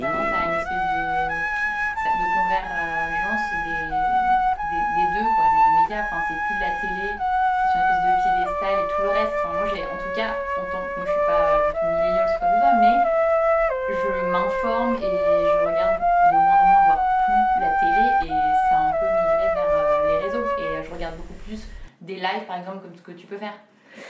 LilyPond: \new Staff \with { instrumentName = "flute" } { \time 4/4 \tempo 4 = 92 e''4 fis''4 gis''4 a''4 | gis''2 fis''4 gis''4 | a''4 gis''2 fis''4~ | fis''4 d''2 cis''4~ |
cis''4 d''4 e''4 f''4 | e''4 c''2 d''4 | e''8 f''8 g''4 fis''4 g''4 | fis''4 e''4 d''4 cis''4 | }